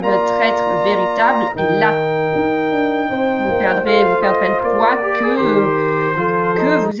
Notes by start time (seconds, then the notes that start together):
0.00 A#3 F4 D5 A#5
1.53 D#3 D#4 A#4 G5
2.35 D#4
2.71 D4
3.09 C4 C5
3.48 A#3
3.84 A3 F4 F5
4.22 D#5
4.62 A#3 D5
5.01 G4 A#4
5.22 G#4
5.36 D#3 G4 C5
6.15 F3 F4 A4
6.57 D#4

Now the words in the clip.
votre être véritable. Et là, vous perdrez, vous perdrez le poids que, que vous